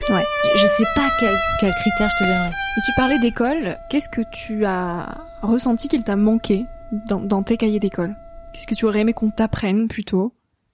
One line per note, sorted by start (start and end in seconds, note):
0.01 0.81 D5
0.81 1.65 E5
1.67 2.50 F5
2.51 3.34 G5
3.34 9.58 E5